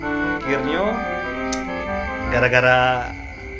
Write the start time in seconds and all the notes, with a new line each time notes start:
0.00 D3 D4 F#4 A4
0.20 B4
0.40 A3 C4 E4 C5
0.63 F#4
0.79 G3 B3 G4 D5
1.02 F3
1.22 E3 C4 D#5
1.33 C3
1.65 F3 G#4 D5
1.84 G3 B3 G4
2.06 G#3 C4 C5
2.24 F4